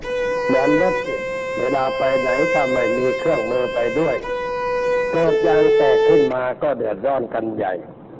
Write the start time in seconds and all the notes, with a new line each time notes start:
0.02 B4
1.04 C5
4.22 B4
5.25 A4